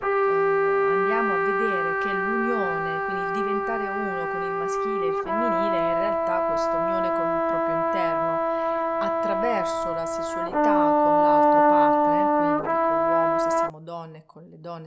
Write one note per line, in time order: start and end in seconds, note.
0.01 5.25 G4
5.25 10.51 E4
10.53 12.63 D4
12.65 13.70 E4